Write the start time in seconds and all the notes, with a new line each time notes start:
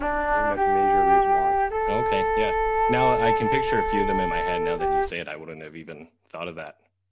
0.00 D4
0.56 G4
1.70 A4
4.78 G4